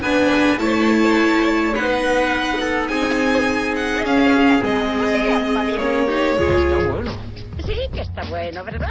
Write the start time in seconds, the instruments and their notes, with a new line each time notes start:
0.00 double bass B3, viola D4, trumpet B4, violin G#5
0.58 double bass A3, viola E4, trumpet C#5, violin A5
1.74 double bass B3, viola D#4, trumpet B4, violin F#5
2.60 trumpet A4
2.87 double bass C4, trumpet G#4, violin G#5
3.75 violin F#5
4.03 double bass C#4, viola C#4, violin F5
4.60 double bass G#3, viola C4, violin D#5
5.77 double bass A#3, viola C#4, violin C#5
6.06 viola D#4, trumpet G4
6.35 double bass G#3, viola F4, trumpet G#4